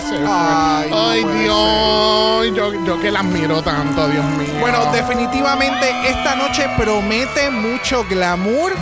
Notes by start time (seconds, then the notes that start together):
0.00 D4
0.88 E4
1.79 F#4
2.70 E4
3.16 D4
3.64 C#4
4.50 B3